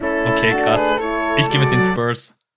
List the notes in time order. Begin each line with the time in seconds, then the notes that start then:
0.00 A3 C#4 E4 A4
0.50 D4 F#4
0.73 G#4 B4
0.96 E4 A4 C#5
1.48 G#3 F#4 D5
1.71 F#3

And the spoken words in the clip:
Okay, krass. Ich gehe mit den Spurs.